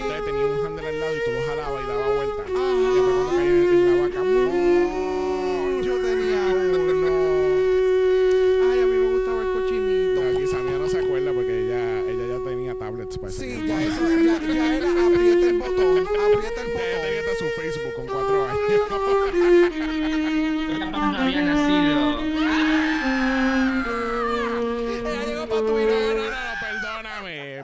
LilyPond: \new Staff \with { instrumentName = "viola" } { \time 4/4 \tempo 4 = 73 gis'4 ais'4 gis'4 fis'4 | f'4 fis'8 f'8 fis'2~ | fis'1~ | fis'1~ |
fis'8 dis'8 e'8 dis'8 f'4 fis'8 gis'8 | ais'2 g'8 gis'8 g'8 f'8 | dis'4. d'16 c'16 d'4 dis'4 | c'4 ais2 a4 | }